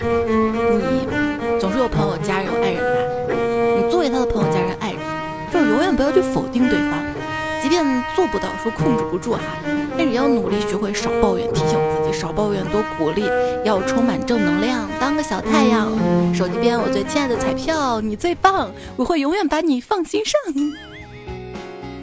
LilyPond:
\new Staff \with { instrumentName = "double bass" } { \time 4/4 \tempo 4 = 109 ais8 a8 ais8 c'8 d'8 ais8 dis'8 dis8 | gis8 ais8 b4 ais2 | dis4 dis'4 d'4 c'4 | d'4 dis'2. |
dis4 dis'8 d'8 c'8 ais8 gis4 | ais4 dis2 dis'4 | b4 c'4 d'4 dis'4 | a4 f4 ais8 c'8 dis'8 c'8 | }